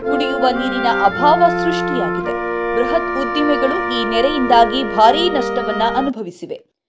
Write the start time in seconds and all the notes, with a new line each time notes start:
0.00 A3 C4 F4 F5
0.55 G3 G4
1.10 F3 F4 A4
2.22 A#3 A#4 D5
4.46 G#3
5.00 G3 A#3 D#5